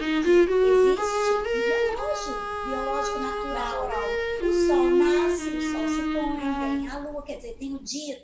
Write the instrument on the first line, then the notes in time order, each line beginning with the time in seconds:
viola
0.00 D#4
0.24 F4
0.47 F#4
0.97 G#4
1.44 A#4
1.97 G#4
3.91 A#4
4.40 F4
5.38 D#4
6.39 C#4